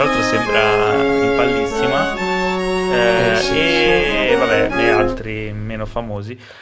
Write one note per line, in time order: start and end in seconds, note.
0.00 0.43 C4
0.00 0.45 D#4
0.00 0.45 D#5
0.00 0.85 G#5
0.45 0.86 G#3
0.45 1.71 G#4
0.45 0.88 C5
0.85 1.69 C#4
0.85 4.09 C#5
0.85 1.70 F5
1.69 1.91 A3
1.69 2.12 C#4
1.69 2.16 F#5
1.96 2.17 G#3
2.12 3.41 F#3
2.12 3.61 F#4
2.12 2.58 A5
2.58 3.40 A#5
3.40 3.84 C#4
3.40 4.25 G#5
3.62 4.05 F4
3.85 4.06 F3
4.06 4.26 G#3
4.06 4.28 D#4
4.06 4.27 C5
4.26 4.48 A#3
4.26 4.49 C#4
4.26 4.69 A#4
4.26 4.69 F#5
4.49 4.68 C4
4.49 4.71 D#4
4.68 4.89 C#4
4.68 5.14 F4
4.68 5.14 G#4
4.68 5.11 G#5
4.96 5.17 C4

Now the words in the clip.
l'altro sembra impallissima, eh, eh, sì, e sì. vabbè, e altri meno famosi.